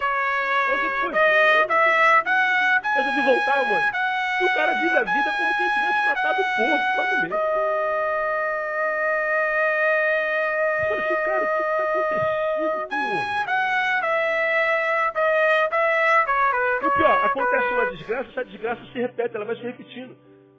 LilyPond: \new Staff \with { instrumentName = "trumpet" } { \time 4/4 \tempo 4 = 107 cis''2 dis''4 e''4 | fis''4 gis''2 fis''4~ | fis''4 gis''2 fis''4~ | fis''4 dis''2.~ |
dis''1~ | dis''2. gis''4 | fis''4 e''2 dis''4 | e''4 cis''8 b'8 cis''4 b'4 | }